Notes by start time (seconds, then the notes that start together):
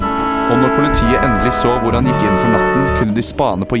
0.00 A3 C#4 E4 A4
1.00 G#3 B3 B4
2.02 F#3 F#4 A4 D#5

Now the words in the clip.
Og når politiet endelig så hvor han gikk inn for natten, kunne de spane på